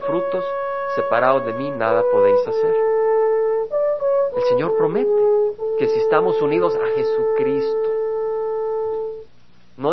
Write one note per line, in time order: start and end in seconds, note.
0.00 1.84 C#5
1.86 2.45 B4
2.45 3.69 A4
3.71 3.99 D5
3.99 4.30 C#5
4.32 4.63 B4
4.65 4.91 A4
4.91 5.52 G#4
5.58 9.28 A4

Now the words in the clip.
frutos, separados de mí nada podéis hacer. El Señor promete que si estamos unidos a Jesucristo, no